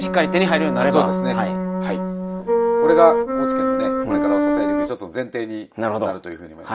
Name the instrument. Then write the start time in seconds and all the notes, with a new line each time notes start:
bassoon
0.00 F#3
2.45 A#3
3.25 C4
4.07 D4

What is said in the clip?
しっかり手に入るようになれば。そうですね。はい。はい。これが高知県のね、これからを支えていく一つの前提になるというふうに思います。